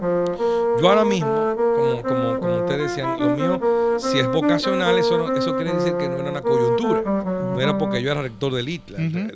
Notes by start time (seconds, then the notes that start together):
0.00 F3
0.37 A#3
1.19 A3
1.55 A#3
2.03 C4
2.40 F3
2.77 F4
3.02 E4
3.18 D4
3.38 C4
3.60 A#3
4.01 C4
4.40 D4
4.63 C4
4.84 A#3
5.24 C4
5.65 F3
6.43 A#3
6.81 A3
7.05 G3
7.24 F#3
7.60 G3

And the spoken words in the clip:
Yo ahora mismo, como, como, como ustedes decían, lo mío, si es vocacional, eso, no- eso quiere decir que no era una coyuntura. No era porque yo era rector del ITLA.